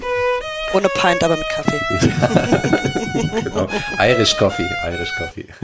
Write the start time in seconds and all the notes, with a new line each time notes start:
0.01 B4
0.40 D#5
0.82 C#5
1.22 D#5
1.64 E5
2.03 F#5
3.68 G#5
4.08 E5
4.26 D#5
4.49 F5
4.90 F#5